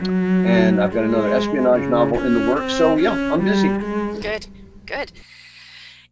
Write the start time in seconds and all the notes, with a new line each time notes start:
0.00 F#3
0.91 G#3
1.73 C#3
2.17 C#4
2.57 C4
2.99 C#4
3.39 G3
3.79 G#3